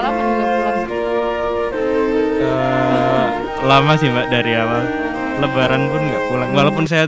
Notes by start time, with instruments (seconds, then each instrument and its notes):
0.00 double bass A3, cello F4, violin C5, flute F5
0.86 double bass A#3, violin A#4, flute D5
1.71 double bass C4, cello D#4, violin A4, flute C5
2.14 flute A#4
2.56 double bass D4, cello F4, violin A#4, flute F5
3.41 double bass D#4, cello D#4, flute G5
4.72 double bass D4
5.14 double bass C4, violin C5
5.59 double bass A#3
6.01 double bass G#3
6.44 double bass G3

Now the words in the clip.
lama nih nggak pulang? Uh, lama sih mbak dari awal. Oh, iya. Lebaran pun nggak pulang. Walaupun saya